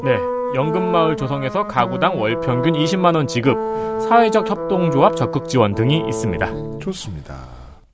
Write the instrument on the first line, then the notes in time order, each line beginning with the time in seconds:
bassoon
0.00 B3
0.60 A3
1.16 G#3
1.75 F#3
2.26 E3
3.43 A3
4.52 E3
5.70 A2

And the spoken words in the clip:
네. 연금마을 조성에서 가구당 월 평균 20만 원 지급, 사회적 협동조합 적극 지원 등이 있습니다. 좋습니다.